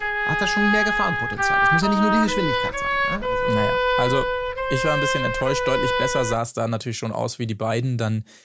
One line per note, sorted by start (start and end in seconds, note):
0.00 1.36 G#4
1.36 1.81 G4
1.81 2.26 D#4
2.26 2.72 B4
2.72 3.18 C#5
3.21 4.56 B4
4.56 5.44 C5
5.44 6.35 B4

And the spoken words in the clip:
hat da schon mehr Gefahrenpotenzial. Es muss ja nicht nur die Geschwindigkeit sein. Ne? Also, Naja, also ich war ein bisschen enttäuscht. Deutlich besser sah es da natürlich schon aus, wie die beiden dann